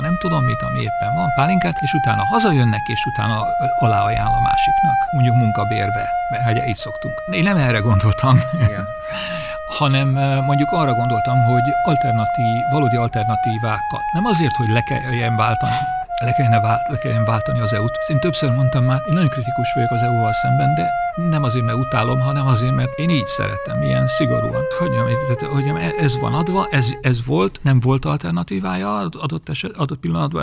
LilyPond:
\new Staff \with { instrumentName = "flute" } { \time 4/4 \tempo 4 = 71 dis''4 f''4 g''4 gis''4 | f''4 g''4 f''2 | dis''1 | f''2.~ f''8 fis''8 |
gis''2 fis''4 f''4 | dis''2. f''4~ | f''4 dis''2 cis''4 | dis''4 c''4 gis'2 | }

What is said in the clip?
nem tudom mit, ami éppen van, pálinkát, és utána hazajönnek, és utána alá ajánl a másiknak, mondjuk munkabérbe, mert hát így szoktunk. Én nem erre gondoltam, Igen. hanem mondjuk arra gondoltam, hogy alternatív, valódi alternatívákat, nem azért, hogy le kelljen váltani, le kellene, vált, le kellene váltani az EU-t. Én többször mondtam már, én nagyon kritikus vagyok az EU-val szemben, de nem azért, mert utálom, hanem azért, mert én így szeretem, ilyen szigorúan. Hogy, tehát, hogy ez van adva, ez, ez volt, nem volt alternatívája adott, eset, adott pillanatban,